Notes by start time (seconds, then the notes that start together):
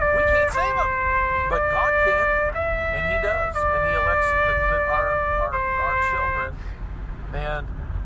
0.00 D5
0.54 C5
1.51 D5
2.54 E5
3.54 D5
5.51 C5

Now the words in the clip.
We can't save them, but God can, and He does, and He elects the, the, our our our children, and